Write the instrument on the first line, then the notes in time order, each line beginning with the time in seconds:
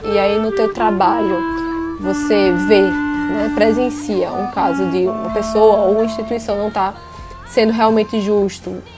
clarinet
0.00 A4
0.48 G4
0.75 F4
1.00 E4
1.98 D4
4.27 B3
4.54 C#4
5.02 A3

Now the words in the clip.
E aí no teu trabalho você vê, né, presencia um caso de uma pessoa ou uma instituição não tá sendo realmente justo.